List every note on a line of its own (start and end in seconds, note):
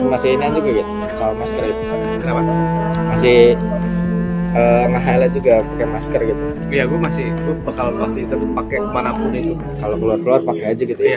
0.00 1.09 G#3
1.11 2.20 A3
2.22 3.31 E3
3.32 5.47 F3
5.47 6.56 D3
6.57 7.64 E3
7.64 8.73 A2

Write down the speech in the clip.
Masih ini juga gitu soal masker itu? kenapa Masih eh, nge-highlight juga pakai masker gitu. Iya, gue masih gue bakal pasti tetap pakai mana pun itu. Kalau keluar-keluar pakai aja gitu ya.